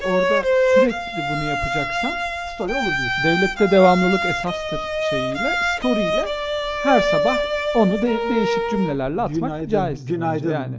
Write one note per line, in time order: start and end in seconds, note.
0.00 0.43 C#5
0.43 0.88 C5
0.89 2.67 F5
2.67 3.56 G5
3.56 4.45 F5
4.47 5.34 D#5
5.34 5.79 F5
5.82 6.25 D#5
6.25 8.04 D5
8.05 8.95 A#4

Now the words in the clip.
Orada sürekli bunu yapacaksan story olur diyorsun. devlette devamlılık esastır şeyiyle, story ile her sabah onu de- değişik cümlelerle atmak günaydın, caizdir günaydın, yani.